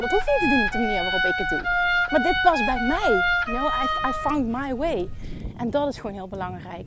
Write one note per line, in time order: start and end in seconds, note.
0.00 0.23 F#5
0.26 0.71 G#5
0.71 1.63 F#5
1.63 2.08 F5
2.08 2.52 F#5
2.52 2.75 G#5
2.75 2.98 F#5
3.01 3.46 F5
3.46 4.37 D#5